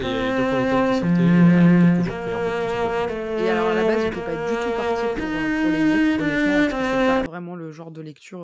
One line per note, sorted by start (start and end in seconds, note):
0.02 1.02 C4
1.02 2.05 F3
2.09 3.08 A#3
3.08 4.12 A3
4.13 5.16 A#3
5.19 6.19 D#4
6.19 6.70 D4
6.70 7.22 C4